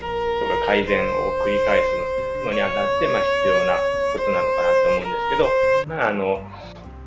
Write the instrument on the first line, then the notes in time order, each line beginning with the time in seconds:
violin
0.00 A#4
0.86 C5
2.52 C#5
4.17 C5
5.03 A#4
5.43 C5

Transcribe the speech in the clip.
とか改善を繰り返すのにあたって、まあ、必要なことなのかなって思うんですけど、まあ、あの、